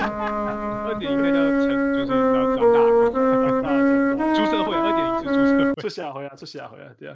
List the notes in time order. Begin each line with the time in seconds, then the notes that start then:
0.00 G#3
1.02 C#4
2.07 C4
2.59 A#3
3.12 C4
3.64 C#4
4.17 D#4
4.70 E4
5.23 C#4